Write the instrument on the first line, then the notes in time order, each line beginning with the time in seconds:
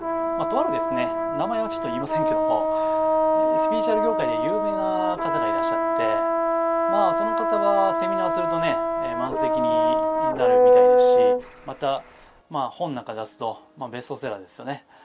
trombone
0.00 E4
2.07 D#4
5.17 E4
9.32 D#4
10.36 B3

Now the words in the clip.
まあ、とあるですね名前はちょっと言いませんけどもスピリチュアル業界で有名な方がいらっしゃってまあその方はセミナーするとね、満席になるみたいですしまたまあ本なんか出すと、まあ、ベストセラーですよね、